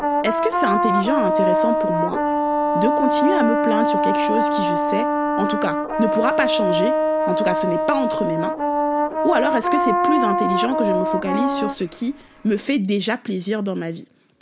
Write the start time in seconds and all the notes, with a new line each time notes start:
0.00 D4
0.24 E4
0.51 F4
1.04 D#4
2.14 D4
5.90 D#4
8.57 D4
9.11 D#4
9.62 F4
10.69 D#4
11.23 C#4